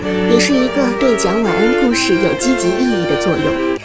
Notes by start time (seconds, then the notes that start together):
0.00 F#3 D4 A4 D5
0.47 A3 G4 A#4
0.73 G3
0.97 C#4 E5
1.43 D4 F4 A4 F5
1.89 C4 E4 C5 G5
2.12 A#3
2.39 A3 F4 F5
2.63 G5
2.86 A#3 D5
3.32 C4 E4 C5
3.56 G4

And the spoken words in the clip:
也是一个对讲晚安故事有积极意义的作用，